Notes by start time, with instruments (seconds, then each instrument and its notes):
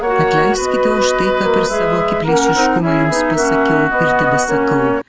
0.00 bassoon A#3, oboe C#5, flute F#5
0.06 clarinet F#4
0.56 bassoon B3, oboe B4
0.63 flute D#5
1.43 bassoon A#3
1.68 bassoon G#3, clarinet G#4, flute E5
2.23 bassoon A#3, clarinet C#4, oboe A#4, flute F#5
2.54 bassoon C4, clarinet D#4
2.80 bassoon C#4, clarinet E4, oboe G#4, flute E5
3.08 bassoon B3, clarinet D#4
3.33 bassoon A#3, clarinet C#4, oboe F#4
3.90 clarinet B3, bassoon B3, flute D#5
4.46 bassoon A#3, clarinet C#4, flute C#5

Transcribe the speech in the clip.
atleiskite už tai, ką per savo akiplėšiškumą jums pasakiau ir tebesakau.